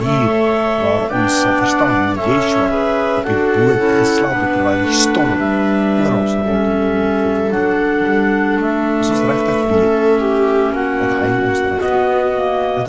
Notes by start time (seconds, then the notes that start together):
0.00 A3 A4 C#5 E5
1.08 B3 D4 D5 G5
1.60 F#5
2.15 C#4 A4 C#5 E5
2.69 G#4 B4
3.23 D4 F#4 A4 F#5
3.77 C#4 E4
4.30 B3 D4 B4
4.83 A3
5.37 G3 E5
6.44 C#4 A4
7.50 F#3 D4 F#5
8.04 G3
8.56 A3 E5
9.11 B4
9.68 C#4 A4
10.19 G4
10.72 A#3 F#4 F#5
11.79 B3 D#5
12.33 A#3